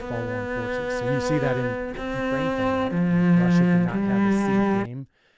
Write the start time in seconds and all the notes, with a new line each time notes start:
0.00 B3
1.97 C4
2.91 F3
3.91 G3